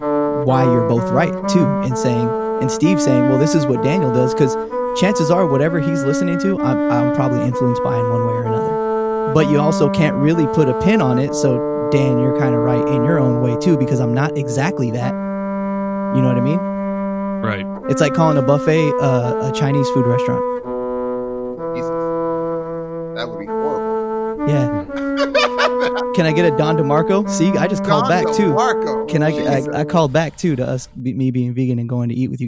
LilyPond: \new Staff \with { instrumentName = "bassoon" } { \time 4/4 \tempo 4 = 64 d8 e8 fis8 g8 a4 d'4 | a4 b4 cis'4 d'4 | b4 a4 g4 a4 | d1 |
g2. c'4 | b8 a8 b4 b,4 e4~ | e4 a4 d'8 cis'8 b4 | a4 g4 a4 d4 | }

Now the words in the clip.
why you're both right too in saying and Steve saying, well, this is what Daniel does because chances are whatever he's listening to, I'm I'm probably influenced by in one way or another. But you also can't really put a pin on it. So Dan, you're kind of right in your own way too, because I'm not exactly that. You know what I mean? right It's like calling a buffet uh, a Chinese food restaurant. Jesus. That would be horrible. Yeah. Can I get a Don DeMarco? See, I just called back too. Marco. Can I, I? I called back too to us, me being vegan and going to eat with you